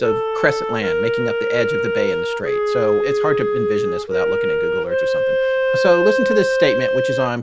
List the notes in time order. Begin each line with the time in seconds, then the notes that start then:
0.00 A4
0.80 A#4
2.43 G#4
4.07 A#4
4.86 C5